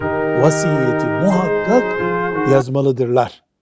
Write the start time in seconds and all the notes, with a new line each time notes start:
0.00 D#3 D#4 G4 A#4
1.29 G#3 G#4 C5
1.64 F#3
1.98 F3 F4
2.31 D#3 F#4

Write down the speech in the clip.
vasiyeti muhakkak yazmalıdırlar.